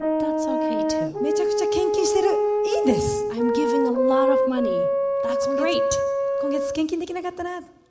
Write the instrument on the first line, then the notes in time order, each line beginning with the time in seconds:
horn
0.00 D#4
1.13 G#4
3.37 A#4
3.94 C5
4.53 C#5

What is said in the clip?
That's okay too. めちゃくちゃ献金してる いいんです I'm giving a lot of money. That's 今 great. 月今月献金できなかったない